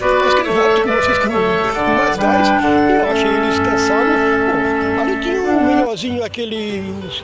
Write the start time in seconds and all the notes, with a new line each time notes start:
0.00 B3 F#4 B4 D5
0.43 A3 A4 C#5 E5
0.85 G#3 B4 D5
1.29 A3 A4 C#5
1.73 D3 D5 F#5
2.16 G3 D4 B4 G5
2.60 D3 A4 F#5
3.03 A3 C#4 E5
5.42 D4 F#5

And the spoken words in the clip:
parece que eles voltam com vocês com, com mais gás, e eu achei eles cansaram, pô, ali tinha o melhorzinho, aquele,